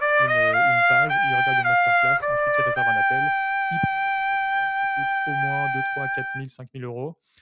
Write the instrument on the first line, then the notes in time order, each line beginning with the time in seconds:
trumpet
0.00 D5
0.27 D#5
0.53 F5
1.09 G5
1.64 F5
2.21 D5
2.75 G5